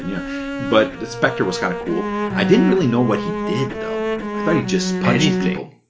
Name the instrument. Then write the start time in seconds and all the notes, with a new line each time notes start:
cello
0.00 C#4
0.94 A#3
1.88 G#3
2.31 F#3
2.77 G#3
3.73 A3
4.20 G#3
4.63 F#3